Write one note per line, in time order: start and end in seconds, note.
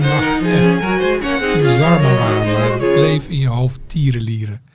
0.00 0.40 D#3
0.00 0.60 D#4
0.00 0.20 C5
0.00 0.40 F#5
0.20 0.40 A#4
0.40 0.80 F3
0.40 0.81 G#4
0.40 1.21 G#5
0.60 0.80 C#4
0.81 1.01 F#3
0.81 1.21 F#4
0.81 0.98 A#4
0.98 1.21 G#3
0.98 1.18 C5
1.21 1.40 A#3
1.21 1.41 C#4
1.21 1.40 C#5
1.21 1.61 F#5
1.40 1.60 C4
1.40 1.60 D#4
1.40 1.80 G#4
1.60 1.82 C#4
1.60 1.80 F4
1.60 2.01 F5
1.80 2.01 F3
1.80 2.00 G#4
1.80 2.41 C#5
2.00 2.21 F#3
2.00 2.20 A#4
2.00 2.79 D#5
2.21 2.41 D#3
2.21 2.42 F#4
2.42 2.82 G#3
2.42 2.60 D#4
2.42 2.80 C5
2.60 2.69 G#4
2.69 2.79 F#4
2.79 3.22 C#3
2.79 3.20 F4
2.79 3.20 G#4
2.79 3.19 C#5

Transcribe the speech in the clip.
nacht. Echt bizar maar waar, maar het bleef in je hoofd tierenlieren.